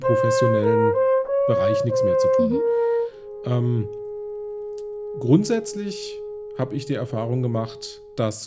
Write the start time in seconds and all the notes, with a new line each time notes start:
0.02 C5
0.62 A#4
0.93 C5
1.25 C#5
1.88 C5
2.50 A#4
3.11 G#4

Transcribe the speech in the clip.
professionellen Bereich nichts mehr zu tun. Mhm. Ähm, grundsätzlich habe ich die Erfahrung gemacht, dass